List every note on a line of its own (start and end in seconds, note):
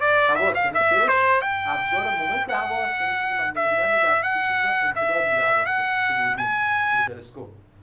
0.00 0.35 D5
0.35 0.52 E5
0.54 0.72 F5
0.73 1.07 E5
1.07 1.41 C5
1.41 2.47 G5
2.48 3.54 F#5
3.55 4.23 E5
4.23 4.93 F#5
4.95 5.65 E5
5.65 6.36 F#5
6.37 7.07 G#5